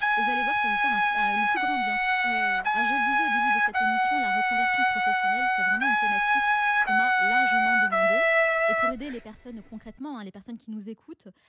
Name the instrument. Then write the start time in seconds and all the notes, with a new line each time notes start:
trumpet
0.00 G#5
1.56 F#5
2.64 G#5
3.73 F#5
5.80 G#5
6.86 F#5
7.90 E5